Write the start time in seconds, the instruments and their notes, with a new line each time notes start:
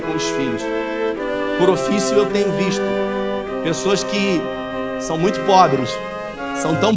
0.00 bassoon E3, cello E4, violin G#4, clarinet B4
0.58 bassoon A3, violin A4, clarinet C5
1.14 bassoon B3, cello D4, violin G4, clarinet D5
1.72 bassoon C4, cello C4, clarinet E5
2.28 bassoon G3, cello B3, clarinet D5
3.45 bassoon C3, cello C4, clarinet D#5
5.18 bassoon C4, cello G4, violin C5
5.76 bassoon G#3, cello G#4
6.33 bassoon C#4, violin C#5, clarinet F5
6.64 violin C5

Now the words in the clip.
com os filhos. Por ofício eu tenho visto pessoas que são muito pobres, são tão